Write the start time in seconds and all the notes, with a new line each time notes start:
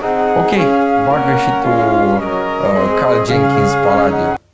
0.00 C4 D#4 G#4 F#5
0.54 C#4 F5
1.10 A#3 A#4 F#5
1.63 G#3 F4 F5
2.19 F#3 A#4 D#5
2.74 G#3 C4 G#4
3.28 C#3 C#4 F5
3.85 C#4
4.08 D#4 F#5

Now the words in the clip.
ok, bagă și tu uh, Carl Jenkins Palladio.